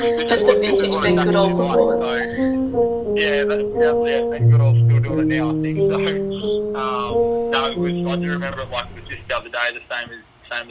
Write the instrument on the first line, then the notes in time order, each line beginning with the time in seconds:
tuba
0.00 A#3
0.35 G#3
0.67 G3
1.04 F3
1.70 A#3
2.36 C4
2.73 A#3
3.04 G#3
3.74 A#3
4.39 A#2
5.08 D#3
5.75 G3
6.40 G#3
7.09 A#3
7.75 F3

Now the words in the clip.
just a vintage Ben Goodall performance. Like. So, yeah, that sounds. Yeah, Ben Goodall's still doing it now, I think. So. Um, no, it was. I do remember it like it was just the other day, the same as same